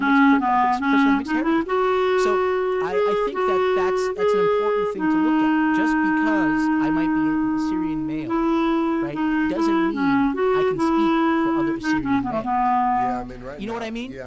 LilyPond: \new Staff \with { instrumentName = "clarinet" } { \time 4/4 \tempo 4 = 145 cis'4 b4 cis'4 dis'8 e'8 | fis'2. gis'4 | fis'2 gis'2 | dis'1~ |
dis'1 | e'2 dis'4 e'4 | cis'4 fis'4 e'2~ | e'8 dis'8 cis'8 b16 a16 b2 | }